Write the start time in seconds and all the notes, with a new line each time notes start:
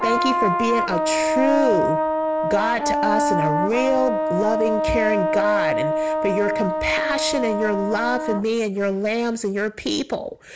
0.00 F4
0.89 D#4
2.78 D4
3.73 D#4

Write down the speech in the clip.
Thank you for being a true God to us and a real loving, caring God and for your compassion and your love for me and your lambs and your people,